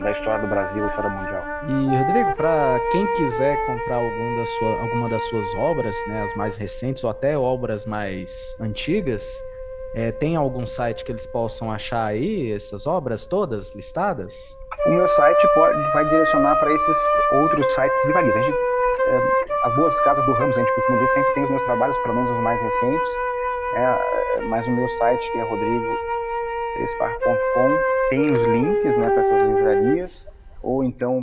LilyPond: \new Staff \with { instrumentName = "flute" } { \time 4/4 \tempo 4 = 64 d'2 g'8 ais'4 a'8 | ais'2. c''4~ | c''1~ | c''2.~ c''8. d''16~ |
d''8. dis''4 d''4 c''4 b'16~ | b'16 c''8 d''4 c''4 b'4~ b'16~ | b'2 ais'2~ | ais'4 c''4 ais'8 gis'8 g'4 | }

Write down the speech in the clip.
da história do Brasil, história mundial. E, Rodrigo, para quem quiser comprar algum da sua, alguma das suas obras, né, as mais recentes ou até obras mais antigas, é, tem algum site que eles possam achar aí essas obras todas listadas? O meu site pode, vai direcionar para esses outros sites de varizes. A gente, é, as boas casas do Ramos, a gente costuma dizer, sempre tem os meus trabalhos, pelo menos os mais recentes, né? Mas o meu site, que é rodrigo3par.com, tem os links né, para essas livrarias, ou então